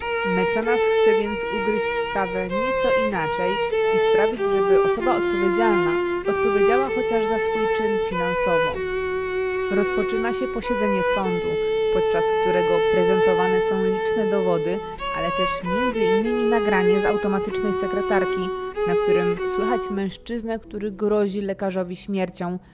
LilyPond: \new Staff \with { instrumentName = "violin" } { \time 4/4 \tempo 4 = 96 ais'4 a'4 ais'2 | c''4 ais'4 a'4 g'4 | f'2 g'4 a'4~ | a'4 b'4 fis'2~ |
fis'4 b'4 a'2~ | a'1 | cis''4 b'8 a'8 gis'2 | fis'2 gis'4 fis'4 | }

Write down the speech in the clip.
Mecenas chce więc ugryźć sprawę nieco inaczej i sprawić, żeby osoba odpowiedzialna odpowiedziała chociaż za swój czyn finansowo. Rozpoczyna się posiedzenie sądu, podczas którego prezentowane są liczne dowody, ale też innymi nagranie z automatycznej sekretarki, na którym słychać mężczyznę, który grozi lekarzowi śmiercią,